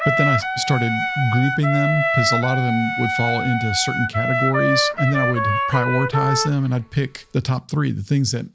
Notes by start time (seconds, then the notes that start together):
0.00 E5
0.41 F#5
1.62 E5
2.42 F#5
4.13 E5
4.53 D5
4.97 E5
5.14 D5
5.34 C#5
5.72 B4
6.13 A4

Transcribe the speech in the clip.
But then I started grouping them because a lot of them would fall into certain categories. And then I would prioritize them and I'd pick the top three, the things that